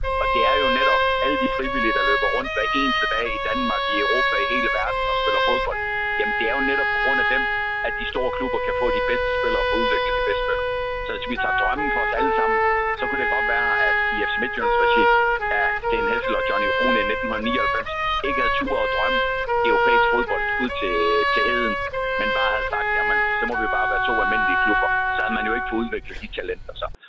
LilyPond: \new Staff \with { instrumentName = "oboe" } { \time 4/4 \tempo 4 = 74 c''2 cis''4 dis''4 | cis''2 c''4 gis'4~ | gis'2 b'2~ | b'2 fis'8 gis'8 a'4 |
gis'2 ais'4 gis'8 ais'8 | c''4. cis''8 dis''8 cis''8 c''4 | ais'4 gis'8 cis''4. c''4 | gis'4 fis'2. | }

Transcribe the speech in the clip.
Og det er jo netop alle de frivillige, der løber rundt hver eneste dag i Danmark, i Europa, i hele verden og spiller fodbold. Jamen, det er jo netop på grund af dem, at de store klubber kan få de bedste spillere og få udviklet de bedste spillere. Så hvis vi tager drømmen for os alle sammen, så kunne det godt være, at i FC Midtjyllands regi af Sten Hessel og Johnny Rune i 1999 ikke havde tur og drømme europæisk fodbold ud til, til heden, men bare havde sagt, jamen, så må vi bare være to almindelige klubber. Så havde man jo ikke fået udviklet de talenter. Så